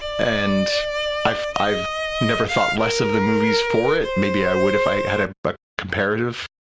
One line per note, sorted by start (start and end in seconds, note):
0.00 1.54 D5
1.54 2.47 D#5
2.47 2.77 F5
2.77 4.01 A#4
4.03 5.27 C5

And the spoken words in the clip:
and i've i've never thought less of the movies for it. Maybe i would if i had a, a comparative